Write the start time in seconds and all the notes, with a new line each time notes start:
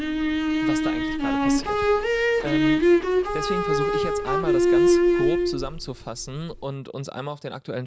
0.00 D#4
1.19 C#4
1.65 G#4
2.03 A#4
2.45 D#4
2.81 F4
3.02 F#4
3.24 G#4
4.26 G4
4.44 F4